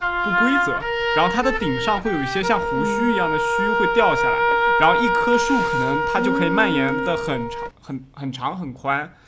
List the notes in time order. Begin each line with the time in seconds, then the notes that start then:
0.00 F4
0.80 A#4
1.42 A4
1.59 A#4
2.04 G4
2.42 A#4